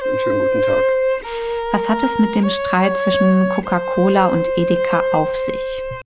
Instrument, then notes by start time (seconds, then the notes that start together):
violin
0.00 C5
1.22 A#4
2.42 C#5
3.64 C5